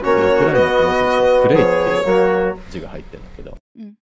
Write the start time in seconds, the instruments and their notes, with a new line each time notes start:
0.00 bassoon A#3, trombone C#4, trumpet F#4, violin C#5
0.50 trombone B3, bassoon B3, violin D#5
1.52 bassoon F3, trumpet G#4, violin C#5
2.03 bassoon F#3, trombone A#3, trumpet F#4